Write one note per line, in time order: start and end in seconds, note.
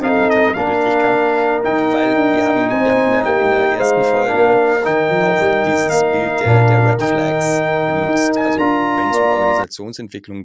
0.00 0.54 C4
0.00 0.54 D#4
0.00 0.55 A4
0.00 0.29 F5
0.29 0.53 D#5
0.53 1.63 A#3
0.53 1.63 D4
0.53 2.69 A#4
0.53 1.61 F5
1.63 4.27 D#4
1.63 2.15 D#4
1.63 2.69 G5
2.15 2.69 D4
2.69 3.24 C4
2.69 3.24 C5
2.69 3.23 G#5
3.24 3.77 A#3
3.24 3.76 G4
3.24 3.78 G5
3.76 4.31 G#3
3.76 4.29 C5
3.76 4.85 F5
4.27 4.80 D4
4.27 9.11 A#4
4.33 4.85 A#3
4.83 5.09 D#3
4.83 6.44 D#4
4.83 5.89 G5
5.09 5.36 F3
5.39 5.64 G3
5.64 5.90 D#3
5.89 6.43 A#3
5.89 6.96 F5
6.44 6.98 A#2
6.44 6.98 D4
6.98 8.05 D#3
6.98 8.59 D#4
6.98 8.33 G5
8.05 8.58 D#4
8.35 8.58 G#5
8.58 9.10 D4
8.58 9.64 F4
8.58 9.64 A#5
9.10 9.64 A#3
9.10 9.64 D5